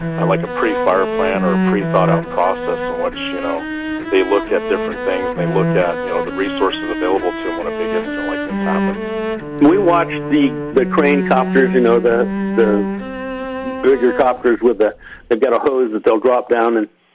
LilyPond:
\new Staff \with { instrumentName = "cello" } { \time 4/4 \tempo 4 = 134 e4 b4 a4 fis4 | e4 b2 cis'4 | dis'4 e'4 a4 b4 | e4 b4 cis'4 dis'4 |
e'4 a4 d'4 g4 | a4 d2. | fis2. g4~ | g4 c'2 b4 | }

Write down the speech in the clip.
a like a pre-fire plan or a pre-thought-out process in which you know they look at different things and they look at you know the resources available to them when a big incident like this happens. We watched the the crane copters, you know, the the bigger copters with the they've got a hose that they'll drop down and